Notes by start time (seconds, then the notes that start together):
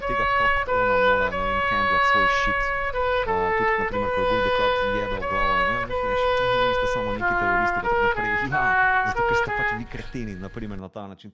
0.00 C#5
0.67 B4
1.30 C#5
2.93 B4
3.26 A4
3.92 B4
5.20 C#5
5.89 B4
7.19 F4
7.83 A#4
8.15 G#4
8.51 F#4
9.15 A#4
9.47 G#4